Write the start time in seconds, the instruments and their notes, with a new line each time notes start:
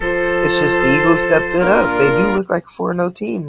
0.00 bassoon F3, viola F4, oboe A4, violin C5
1.58 bassoon A#2, viola D4, oboe F4, violin A#4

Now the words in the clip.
It's just the Eagles stepped it up. They do look like a four no team.